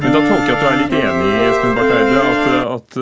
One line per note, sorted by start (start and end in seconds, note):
0.00 0.90 D4
0.00 0.88 D4
0.00 0.88 A4
0.00 0.88 F5
0.88 1.32 C4
0.88 1.78 G4
0.88 2.64 C5
0.88 1.75 E5
1.35 1.77 A#3
1.75 2.64 A3
1.75 2.21 C4
1.75 2.64 F5
2.21 2.64 D4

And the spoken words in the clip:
Men Da tolker jeg at du er litt enig i Espen Barth Eide, at, at